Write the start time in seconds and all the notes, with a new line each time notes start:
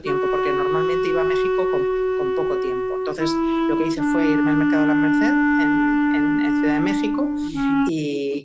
0.04 F#4
3.17 E4
3.96 D4
7.51 C#4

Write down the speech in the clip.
tiempo porque normalmente iba a México con, con poco tiempo. Entonces, lo que hice fue irme al mercado de la Merced en, en, Ciudad de México y